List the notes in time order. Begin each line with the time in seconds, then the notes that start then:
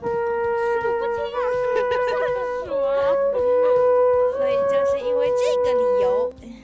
0.02 A#4
1.32 B4
2.68 C#5
3.33 B4
4.32 C#5
5.01 B4